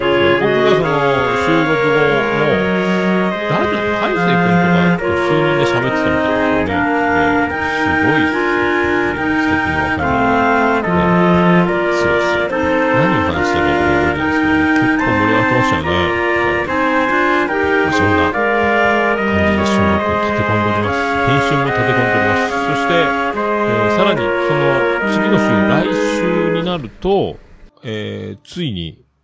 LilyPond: <<
  \new Staff \with { instrumentName = "clarinet" } { \time 4/4 \tempo 4 = 72 cis''8 dis''8 f''2 dis''4~ | dis''4 f''4 cis''4 dis''4 | f''4 g''4 gis''4 g''4 | f''4 dis''4 d''4 c''4 |
f''4 g''4 a''4 ais''4 | gis''4 g''4 f''4 dis''4~ | dis''4 f''4 fis''4 f''4 | dis''4 cis''4 dis''4 b'4 | }
  \new Staff \with { instrumentName = "trumpet" } { \time 4/4 gis'4 cis''2. | c''2 ais'4. gis'8 | ais'1 | c''4 a'4 ais'4 a'4 |
ais'2 c''4 d''4 | c''4 ais'8 c''8 d''4 dis''8 cis''8 | c''4 cis''4 dis''4 cis''4 | c''4 ais'2 gis'4 | }
  \new Staff \with { instrumentName = "clarinet" } { \time 4/4 f'8 fis'8 gis'4 ais'2 | gis'2 f'4 dis'4 | d'4 dis'4 f'4 dis'4 | c'4 f'2 dis'4 |
f'4 dis'2 f'4 | dis'8 f'8 g'8 gis'8 ais'2 | gis'1~ | gis'4 f'4 dis'2 | }
  \new Staff \with { instrumentName = "cello" } { \time 4/4 cis4 cis'8 c'8 ais8 gis8 fis4 | gis4 f4 ais4 c'4 | ais4 dis'4 d'4 dis'4 | a4 f4 ais4 c'4 |
d'4 dis'4 c'4 ais4 | c'8 d'8 dis'4 gis4 g4 | gis4 cis'4 c'4 cis'4 | gis4 ais4 g4 gis4 | }
>>